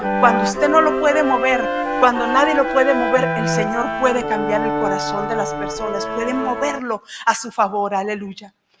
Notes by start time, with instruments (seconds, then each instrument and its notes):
0.00 cello G3, trombone D4, clarinet B4, flute G5
0.52 trombone C4, cello C4, clarinet G4, flute E5
1.07 trombone G4, clarinet C5
1.59 cello D4, trombone F4, flute F5
1.84 clarinet B4, flute G5
2.12 cello D#4, trombone F#4, clarinet C5, flute A5
2.37 clarinet B4
2.62 cello E4, trombone E4, flute G5
3.15 cello E3
3.68 cello A3, clarinet A4
4.18 cello D3, trombone D4, flute F#5
5.76 cello A3, trombone E4, flute C#5